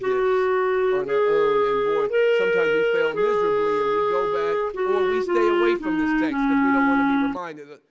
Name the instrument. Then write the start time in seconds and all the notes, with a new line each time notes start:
clarinet
0.00 F#4
1.04 G#4
2.10 A#4
3.14 G#4
4.74 F#4
5.25 F4
5.78 D#4
6.29 C#4